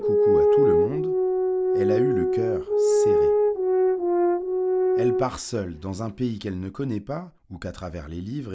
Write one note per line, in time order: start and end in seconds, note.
0.00 0.88 G#4
0.90 2.66 F#4
2.66 3.55 G#4
3.55 3.97 F#4
3.97 4.40 F4
4.40 5.28 F#4